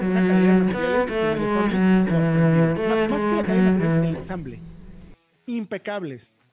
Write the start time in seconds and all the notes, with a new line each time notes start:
0.00 F#3
0.73 B3
1.09 A3
1.37 G#3
1.72 F#3
2.10 E3
2.76 A3
3.09 G#3
3.46 F#3
3.79 E3